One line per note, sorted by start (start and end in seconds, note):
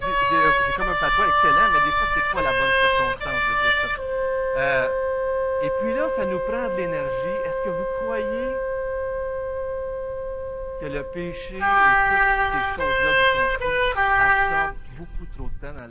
0.00 0.79 C#5
0.79 2.35 D5
2.35 3.15 C5
3.20 3.98 D5
3.98 11.58 C5
11.59 12.78 G4
12.78 13.58 C5
13.60 13.95 B4
13.95 14.75 G4